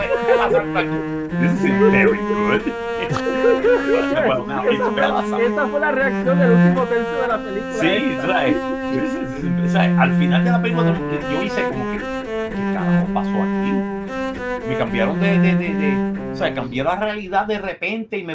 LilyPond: \new Staff \with { instrumentName = "cello" } { \time 4/4 \tempo 4 = 115 ais4 dis4. f8 g4 | gis4 ais4 c'4 cis'4 | gis2.~ gis8 g8 | f4 ais4 c'2~ |
c'2 f2~ | f8 e8 d8 c'8 b8 gis8 c'8 a8 | g8 f8 g2 c'8 b8 | a8 g8 f4 g4 c4 | }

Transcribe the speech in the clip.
pasando aquí? This isn't very good. well, now esa, fue, Bella a zombie. esa fue la reacción del último tercio de la película. Sí, is- ¿sabes? Al final de la película yo hice como que, ¿qué carajo pasó aquí? Me cambiaron de, de, de, de o sea, cambié la realidad de repente y me